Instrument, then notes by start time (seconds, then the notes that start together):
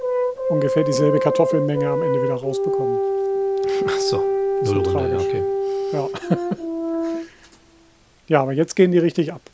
horn
0.00 B4
0.36 C5
1.73 B4
2.41 G4
6.22 F4
6.58 E4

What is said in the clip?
ungefähr dieselbe Kartoffelmenge am Ende wieder rausbekommen. Ach so, Nullrunde, okay. Ja. ja, aber jetzt gehen die richtig ab.